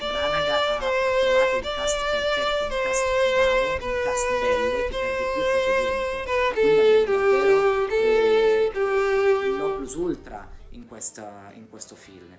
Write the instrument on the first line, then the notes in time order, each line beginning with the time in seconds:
violin
0.00 D5
0.80 C5
1.63 D5
2.70 C5
3.80 B4
4.91 C5
6.26 B4
6.55 A4
7.06 G4
7.89 A4
8.74 G4